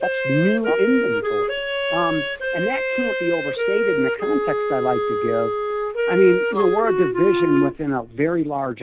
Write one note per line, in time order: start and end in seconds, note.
0.00 0.59 C5
0.63 1.22 A#4
1.22 1.49 G#4
1.49 2.38 C#5
2.40 3.56 C5
3.56 4.16 A#4
4.19 5.94 G#4
5.94 6.54 A#4
6.55 6.83 G#4
6.83 7.13 F#4
7.13 7.72 F4